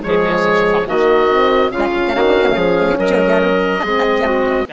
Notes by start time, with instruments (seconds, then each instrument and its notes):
0.00 bassoon F3, horn G#3, clarinet G#4, oboe C#5
0.86 bassoon D#3, horn A#3, clarinet F#4, oboe D#5
1.29 horn C4
1.69 bassoon C#3, horn C#4, clarinet F4, oboe F5
2.13 bassoon D#3, clarinet F#4
2.53 bassoon F3, clarinet G#4
2.98 bassoon F#3, clarinet A#4, oboe D#5
3.82 bassoon G#3, horn C4, clarinet G#4
4.24 clarinet F#4